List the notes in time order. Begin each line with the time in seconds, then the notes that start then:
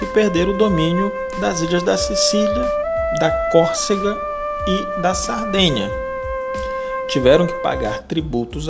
0.00 C5
1.89 D5
2.83 E5
3.75 D5
5.67 C5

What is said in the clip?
e perderam o domínio das ilhas da Sicília, da Córcega e da Sardenha. Tiveram que pagar tributos